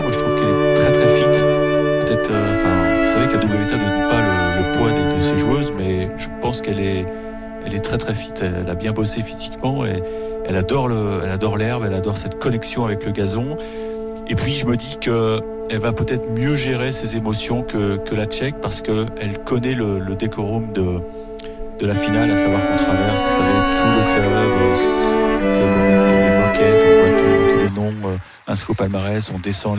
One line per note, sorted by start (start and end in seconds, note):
0.00 2.30 D3
0.00 2.31 F#4
0.00 23.08 A4
0.00 2.31 D5
2.30 3.46 C#4
2.30 3.47 E4
2.30 3.46 E5
3.46 4.61 D4
3.46 5.79 D4
3.46 5.75 F#5
4.61 5.77 D3
5.75 21.94 A3
5.75 21.93 C#4
5.75 21.90 E5
21.92 23.08 D4
21.92 22.51 D4
21.92 25.38 F#5
22.53 23.08 C#4
23.08 23.65 B3
23.08 24.21 C#4
23.08 24.23 C#5
23.65 24.22 A#3
24.21 24.80 B3
24.21 26.52 D4
24.21 25.39 F#4
24.81 25.39 A3
25.39 26.54 G3
25.39 26.55 B4
25.39 27.69 E5
26.53 27.69 A3
26.53 27.68 C#4
26.53 27.12 A4
27.12 27.69 G4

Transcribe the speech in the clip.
Moi, je trouve qu'elle est très très fit. peut-être, euh, enfin, vous savez que la WTA ne donne pas le, le poids des, de ses joueuses, mais je pense qu'elle est, elle est très très fit. Elle a bien bossé physiquement et elle adore le, elle adore l'herbe, elle adore cette connexion avec le gazon. Et puis je me dis que elle va peut-être mieux gérer ses émotions que, que la Tchèque parce que elle connaît le, le décorum de, de la finale, à savoir qu'on traverse, vous savez, tout le club, euh, le club avec les, les moquettes, on voit tous les noms euh, inscrits au palmarès, on descend